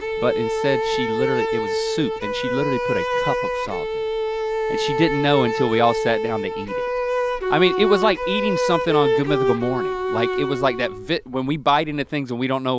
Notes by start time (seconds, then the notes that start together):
0.00 A4
2.20 B4
3.70 A4
6.67 B4
7.40 F#4
8.16 B4
8.87 A4
9.26 G4
9.60 F#4